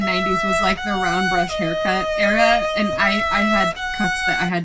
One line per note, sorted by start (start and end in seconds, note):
0.00 0.75 E5
0.77 1.49 F#5
1.49 2.98 D#5
2.98 3.73 E5
3.76 4.51 F#5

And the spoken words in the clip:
90s was like the round brush haircut era and I I had cuts that I had